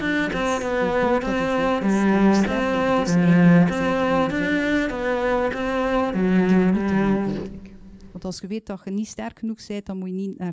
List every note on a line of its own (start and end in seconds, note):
0.00 0.31 D4
0.33 0.61 C4
0.61 1.22 B3
1.22 1.82 C4
1.82 2.43 G3
2.47 3.06 C4
3.06 3.67 F3
3.69 4.30 C4
4.30 4.90 D4
4.90 5.51 B3
5.53 6.13 C4
6.13 6.73 F#3
6.73 7.34 G3